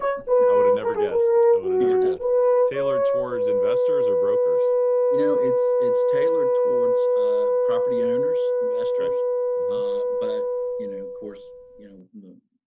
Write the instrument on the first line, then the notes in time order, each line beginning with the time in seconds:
horn
0.00 C#5
0.27 B4
0.82 A#4
0.95 G#4
1.11 A#4
1.62 F#4
2.19 B4
2.73 C#5
3.29 B4